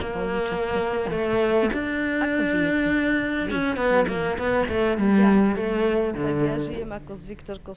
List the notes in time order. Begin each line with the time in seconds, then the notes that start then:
0.00 A#3
1.11 A3
1.73 D4
3.50 C#4
3.76 B3
4.08 A#3
4.38 B3
4.68 A3
4.97 G3
5.56 A3
6.14 D3